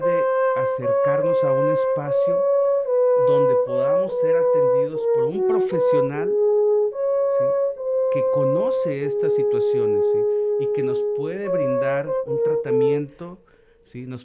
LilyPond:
\new Staff \with { instrumentName = "horn" } { \time 4/4 \tempo 4 = 147 c''2 cis''4 c''4~ | c''4 cis''2 b'4~ | b'4 cis''4 b'2 | ais'4 fis'4 b'4 gis'4~ |
gis'4 cis''2 c''4~ | c''2 gis'2~ | gis'1 | cis''4. c''8 ais'4 a'4 | }